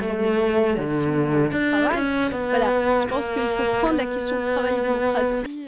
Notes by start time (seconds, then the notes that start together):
0.00 A3
0.77 D3
1.51 D4
1.93 C#4
2.31 B3
3.09 A#3
3.88 B3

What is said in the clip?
formes de colonisation euh, du travail. Voilà, je pense qu'il faut prendre la question de travail et démocratie